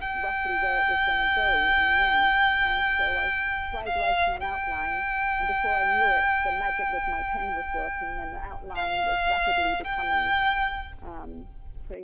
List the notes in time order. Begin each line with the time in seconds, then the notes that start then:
0.00 G5
3.85 F5
4.39 G5
8.74 F5
9.83 G5